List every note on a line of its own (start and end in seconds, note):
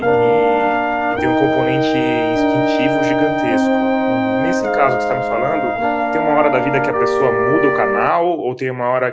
0.00 1.15 A#3
0.00 1.17 D4
0.00 3.48 A#4
0.00 1.16 F5
1.16 2.32 D#4
1.16 5.80 D#4
1.16 4.62 G5
2.33 3.49 D4
3.48 4.61 C4
3.48 5.77 C5
4.61 5.76 G#3
4.61 6.92 F5
5.76 8.06 A#3
5.76 8.07 A#4
5.82 6.94 D4
6.92 8.08 G4
6.92 8.07 D5